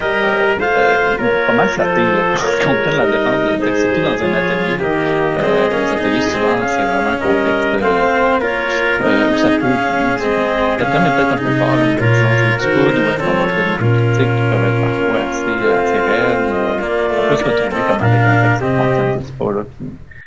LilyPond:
<<
  \new Staff \with { instrumentName = "clarinet" } { \time 4/4 \tempo 4 = 100 dis''4 f''4 cis''4 c''4 | cis''4 dis''4 c''4 cis''4 | dis''2. f''4 | dis''4 f''4 cis''4 dis''4 |
f''4 dis''4 f''4 dis''4 | cis''4 c''4 cis''4 ais'4~ | ais'2 f''4. dis''8 | d''4. dis''8 f''4 dis''4 | }
  \new Staff \with { instrumentName = "trumpet" } { \time 4/4 ais'4 c''4 ais'4 a'4 | ais'2 gis'2 | g'4 gis'2. | ais'4 c''4 ais'4. gis'8~ |
gis'2.~ gis'8 a'8 | ais'2 a'4 f'4~ | f'1~ | f'4 ais'8 a'8 ais'4 g'4 | }
  \new Staff \with { instrumentName = "cello" } { \time 4/4 g'4 f'2.~ | f'4 dis'2 f'4 | ais4 c'8 cis'8 dis'8 c'8 cis'4~ | cis'4 c'4 f'4 dis'4 |
cis'4 c'4 cis'4 dis'4 | f'4 fis'8 dis'8 c'8 f'8 cis'4~ | cis'2 c'2 | ais8 a8 ais8 c'8 d'4 c'4 | }
  \new Staff \with { instrumentName = "tuba" } { \time 4/4 g4 a4 ais4 f4 | ais8 gis8 g4 gis8 fis8 f4 | dis4 gis8 ais8 c'8 gis8 cis'4 | g4 a4 ais4 c'4 |
cis'4 gis4 cis4 c4 | ais,4 dis4 f4 ais,4~ | ais,4 ais4 a2 | ais2 ais,4 c4 | }
>>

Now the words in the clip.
euh, euh, pas mal flatté qu'on prenne la défense de texte, surtout dans un atelier. Euh, les ateliers, souvent, c'est vraiment un contexte euh, où ça peut... Le terme est peut-être un peu fort, disons jouer du coude, ou est-ce qu'on va se donner des critiques qui peuvent être parfois assez assez raides, ou on peut se retrouver comme avec un texte qui fonctionne juste pas, là, puis